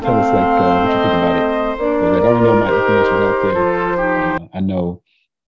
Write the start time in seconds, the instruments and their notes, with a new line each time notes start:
0.00 bassoon A3, clarinet C4, oboe C5, flute F5
0.86 flute D#5
1.77 bassoon A#3, clarinet D4, flute D5
2.22 clarinet F4, oboe A#4
2.65 bassoon D#3, clarinet G4, flute C5
3.52 bassoon F3, clarinet F4, oboe A4
3.96 clarinet D#4, oboe G4